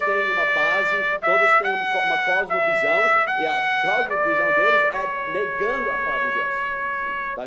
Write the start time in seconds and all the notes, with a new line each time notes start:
0.00 D5
1.21 E5
1.63 F#5
2.49 E5
3.27 F#5
4.09 D5
4.93 C#5